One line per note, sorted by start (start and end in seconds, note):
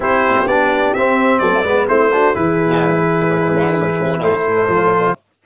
0.00 0.45 C4
0.00 0.46 E4
0.00 1.41 G4
0.00 0.47 C5
0.46 0.92 B3
0.46 0.96 D4
0.46 0.94 D5
0.94 1.40 C4
0.94 1.65 C4
0.94 1.39 E5
1.39 1.63 F#3
1.39 1.63 A4
1.39 1.85 D5
1.63 1.87 G#3
1.63 1.87 B3
1.63 1.87 B4
1.87 2.35 A3
1.87 2.10 C4
1.87 2.12 E4
1.87 2.35 C5
2.12 2.34 D4
2.12 2.35 F#4
2.34 4.21 E3
2.34 4.68 E4
2.34 4.22 G#4
2.34 4.22 B4
4.21 4.68 A3
4.21 5.15 A4
4.21 5.15 C5
4.68 5.15 F3
4.68 5.15 F4